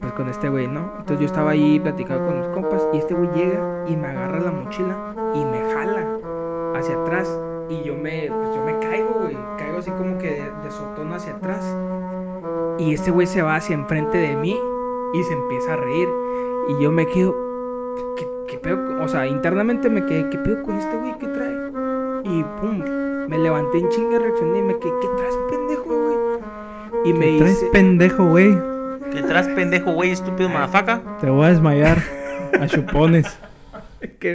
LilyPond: \new Staff \with { instrumentName = "bassoon" } { \time 4/4 \tempo 4 = 58 gis4 fis4 f8 dis8 f4 | fis8 gis8 a4 e2 | a4 gis8 fis8 gis4 fis4 | e8 fis8 gis8 a8 b2~ |
b2 c'4 cis'4 | dis'8 cis'8 c'8 gis8 cis'8 b8 ais4 | b4 ais8 gis8 ais4 c'4 | cis'4 fis4 gis4 cis4 | }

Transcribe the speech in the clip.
pues con este güey, ¿no? Entonces yo estaba ahí platicando con mis compas y este güey llega y me agarra la mochila y me jala hacia atrás y yo me, pues yo me caigo, güey, caigo así como que de, de sotón hacia atrás y este güey se va hacia enfrente de mí y se empieza a reír y yo me quedo, ¿qué, qué pedo? con-?" O sea, internamente me quedé, ¿qué pedo con este güey? ¿Qué trae? Y pum, me levanté en chinga, reaccioné y me quedé, ¿qué traes, pendejo, güey? Y me ¿Qué traes dice... pendejo, güey? ¿Qué traes, pendejo, güey, estúpido madafaca? Te voy a desmayar a chupones. Qué